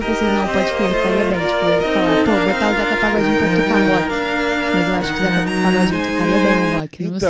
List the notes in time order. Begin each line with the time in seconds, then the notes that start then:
0.00 D#4 G4 A#4 D#5
0.25 D4
0.45 C4 C5
0.67 A#3
0.89 A3 F4
1.33 A#3 A#4 D5
1.80 C4 D#4 D#5
2.05 A4
2.24 A#3 D4 A#4 F5
2.50 C4 D#4
2.71 D4 F4
2.97 A#3
3.18 D#3 D#4 G5
3.41 F3
3.64 G3
3.86 D#3
4.08 A#3 D4 F5
4.99 D#3 D#4 F#5
5.23 F3
5.46 F#3 A#5
5.90 G#3 C5 G#5